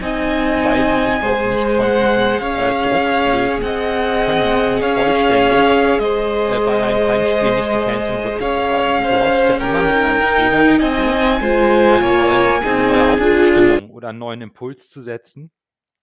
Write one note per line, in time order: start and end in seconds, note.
0.00 1.21 C4
0.00 1.20 D#4
0.00 1.22 D#5
0.00 1.80 G#5
1.21 2.40 G#3
1.21 9.61 G#4
1.21 2.41 C5
1.80 2.39 F#5
2.39 3.60 C#4
2.39 3.60 C#5
2.39 3.59 F5
3.61 4.82 C4
3.61 4.81 D#5
3.61 4.81 F#5
4.81 5.98 C#4
4.81 6.01 C#5
4.81 5.99 F5
5.98 8.38 G#3
5.98 8.40 C5
5.98 8.39 D#5
8.39 10.20 C#4
8.39 9.01 C#5
8.39 9.59 F5
9.03 9.59 C5
9.59 9.89 G4
9.59 10.79 A#4
9.59 10.79 G5
9.89 11.39 D#4
10.22 10.81 D#4
10.79 11.40 C4
10.79 11.38 D#5
10.79 13.79 G#5
11.40 12.00 G#3
11.40 12.61 F4
11.40 12.00 C5
12.00 12.61 A#3
12.00 12.60 C#5
12.62 13.18 C4
12.62 13.21 D#4
12.62 13.79 G#4
13.18 13.78 D4
13.18 13.79 F4